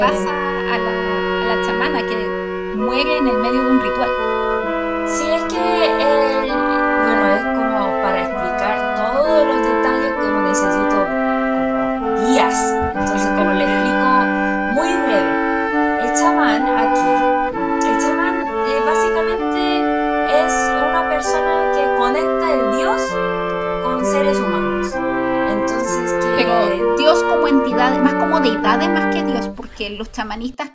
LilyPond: <<
  \new Staff \with { instrumentName = "flute" } { \time 4/4 \tempo 4 = 65 cis''2. dis''4~ | dis''4 e''4 c''4 d''4 | e''2 c''4 d''4 | e''4 fis''4 g''2~ |
g''4 fis''4 g''4 a''4~ | a''4 fis''2 g''4 | e''4 d''2 c''4~ | c''4 d''2 ais'4 | }
  \new Staff \with { instrumentName = "oboe" } { \time 4/4 ais'2. b'4~ | b'2 a'4 g'4~ | g'8 a'8 b'4 a'4. g'8~ | g'4 a'4 b'2 |
a'2 b'4 a'4 | cis''4 d''2. | c''2 b'4 g'4 | a'4 ais'4 a'4 g'4 | }
  \new Staff \with { instrumentName = "clarinet" } { \time 4/4 fis'1~ | fis'4 e'2 d'4 | c'4 b4 e'4 d'4 | c'2 d'2 |
e'4 d'2 e'4 | a'2. g'4~ | g'4 a'4 g'8 f'8 e'4 | f'2 d'2 | }
  \new Staff \with { instrumentName = "bassoon" } { \time 4/4 fis2. b4~ | b8 a8 gis4 a4 b4 | c'4 gis4 a4 b4 | c'4 a4 g2 |
cis'4 d'4 b4 cis'4 | a4 d'4 c'4 b4 | c'4 f4 g4 c4 | f4 ais4 fis4 g4 | }
>>